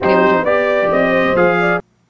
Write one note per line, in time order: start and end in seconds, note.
0.00 0.42 C4
0.00 0.45 D#4
0.00 0.43 G4
0.00 0.45 C5
0.42 0.88 B3
0.42 1.36 G4
0.42 1.10 D5
0.42 0.90 D5
0.91 1.34 C4
0.91 1.35 D#5
1.10 1.55 C5
1.34 1.80 F3
1.34 1.80 G#4
1.34 1.80 F5
1.60 1.80 D5